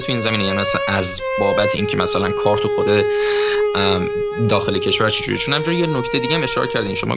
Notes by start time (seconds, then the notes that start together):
0.00 C#5
1.18 C5
1.76 G#4
5.29 A#4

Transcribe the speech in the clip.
تو این زمینه؟ یعنی مثلا از بابت اینکه مثلا کار تو خود داخل کشور چجوری چون همجوری یه نکته دیگه هم اشاره کردین. شما